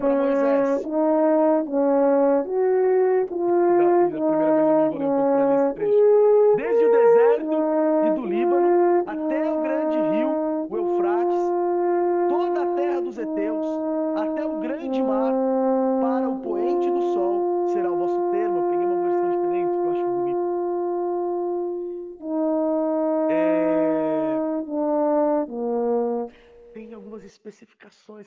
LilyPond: \new Staff \with { instrumentName = "horn" } { \time 4/4 \tempo 4 = 73 cis'4 dis'4 cis'4 fis'4 | f'4 dis'4 cis'4 gis'4 | ais'4 dis'4 f'4 dis'4~ | dis'4 f'2. |
dis'2 c'2 | f'1~ | f'2. dis'4~ | dis'2 d'4 ais4 | }